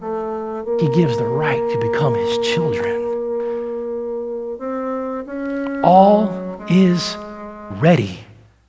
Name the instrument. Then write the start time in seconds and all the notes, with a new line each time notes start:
bassoon
0.00 A3
0.64 A#3
4.58 C4
5.26 C#4
5.92 F#3
6.58 G#3